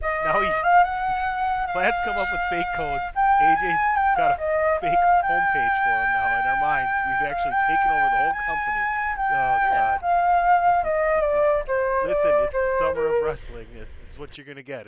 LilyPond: \new Staff \with { instrumentName = "flute" } { \time 4/4 \tempo 4 = 144 dis''4. f''8 fis''2 | f''2.~ f''8 g''8~ | g''8 gis''4 g''8 f''8 dis''4 f''8~ | f''8 g''2.~ g''8~ |
g''4. f''8 g''2 | gis''2 g''2 | f''2 dis''4 d''4 | c''4 d''4 c''4 ais'4 | }